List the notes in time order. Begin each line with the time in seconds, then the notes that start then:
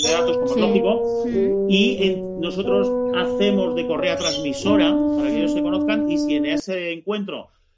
0.03 B3
0.63 A#3
1.32 G3
1.97 F#3
2.64 B3
3.95 C#4
4.64 D4